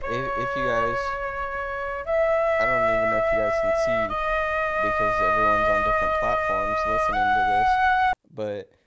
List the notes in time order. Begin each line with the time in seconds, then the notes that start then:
0.02 C#5
2.05 E5
4.09 D#5
7.12 F#5